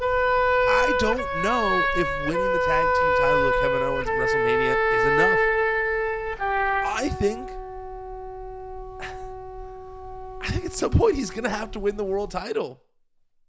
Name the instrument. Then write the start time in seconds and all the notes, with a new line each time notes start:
oboe
0.00 B4
1.17 C#5
2.32 B4
4.05 A4
6.38 G4
6.93 F#4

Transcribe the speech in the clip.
I don't know if winning the tag team titles of Kevin Owens WrestleMania is enough. I think I think at some point he's going to have to win the world title.